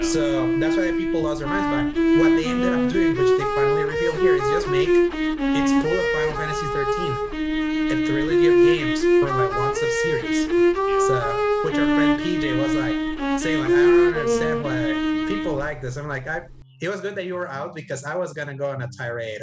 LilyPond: \new Staff \with { instrumentName = "viola" } { \time 4/4 \tempo 4 = 123 e'2. d'4 | e'4 b4 e'8 fis'8 gis'4 | ais'8 fis'8 gis'8 fis'8 f'8 dis'8 cis'4 | ais'4 gis'2 dis'4~ |
dis'4 f'4 dis'8 f'8 g'8 gis'8 | ais'4 dis'8 f'8 g'4 gis'4 | d'4 dis'2 cis'8 dis'8 | f'4 ais4 dis'2 | }